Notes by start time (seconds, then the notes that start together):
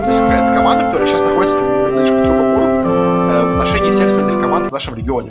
0.00 A3 C4 A4 F5
0.92 B3 D4 G4 D5
1.88 C4 E5
2.82 F3 A4 D5
3.76 G3 B3 G4
4.25 F4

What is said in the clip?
То есть это команда, которая сейчас находится на немножко другом уровне, Э, в отношении всех остальных команд в нашем регионе.